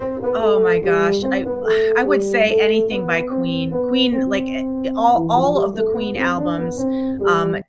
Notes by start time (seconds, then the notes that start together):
0.00 C4
0.22 B3
0.40 A3
0.83 G3
1.22 C4
1.45 B3
1.63 A3
2.04 G3
2.49 A3
2.90 B3
3.29 C4
3.71 B3
4.12 C4
5.14 E3
5.36 F3
5.53 G3
5.75 A3
5.94 B3
6.17 C4
6.37 D4
6.57 B3
6.77 C4
7.19 G3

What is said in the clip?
Oh my gosh, I I would say anything by Queen. Queen, like eh, all all of the Queen albums um,